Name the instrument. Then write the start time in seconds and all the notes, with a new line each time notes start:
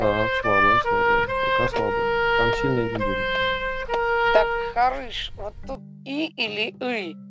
oboe
0.00 C5
0.43 D5
0.84 A#4
1.27 C5
1.71 A#4
2.99 C5
3.88 A#4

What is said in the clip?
Да, слабая, слабая. Пока слабая. Там сильной не будет. Так, харыш, вот тут И или И?